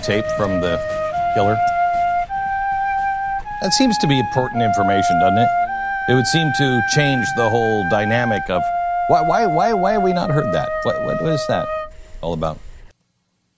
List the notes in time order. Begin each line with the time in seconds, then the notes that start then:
0.00 D#5
1.12 F5
2.28 G5
3.44 G#5
4.54 F5
5.66 G5
8.52 F5
10.20 D#5